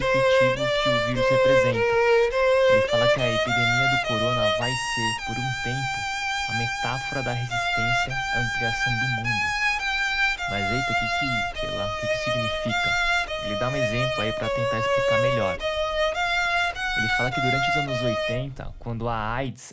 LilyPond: \new Staff \with { instrumentName = "violin" } { \time 4/4 \tempo 4 = 104 c''4 d''4 c''4 ais'4 | c''4 d''8 dis''8 f''4 dis''4 | ais''4 g''2.~ | g''4 f''4 g''2 |
gis''4 g''4 f''2 | dis''2 f''4 dis''4~ | dis''4 cis''2 dis''4 | f''4 fis''4 f''4 dis''4 | }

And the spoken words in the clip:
efetivo que o vírus representa. Ele fala que a epidemia do corona vai ser, por um tempo, a metáfora da resistência à ampliação do mundo. Mas eita, que que, sei lá, o que que significa? Ele dá um exemplo aí para tentar explicar melhor. Ele fala que durante os anos 80, quando a AIDS